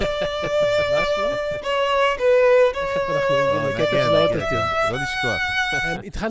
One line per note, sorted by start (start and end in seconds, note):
0.00 1.62 D5
1.63 2.17 C#5
2.18 2.73 B4
2.73 3.78 C#5
3.78 4.33 D5
4.40 4.93 E5
4.93 5.97 F#5